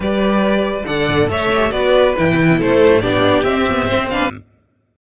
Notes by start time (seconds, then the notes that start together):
0.00 G3 G4 B4 D5
0.85 D3 A4 D5 F#5
1.28 A3 C#5 E5
1.54 G4
1.71 B3 F#4 B4 D5
2.16 E3 E4 G5
2.58 A3 A4 C5
3.00 B3 D4 G4 D5
3.43 C4 E5
3.68 B3
3.86 C4 C5
4.09 D4 B4 F5